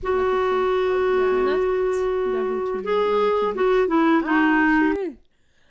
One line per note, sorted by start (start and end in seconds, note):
0.02 2.84 F#4
2.84 3.54 G#4
3.55 3.87 F#4
3.87 4.23 E4
4.24 4.94 D#4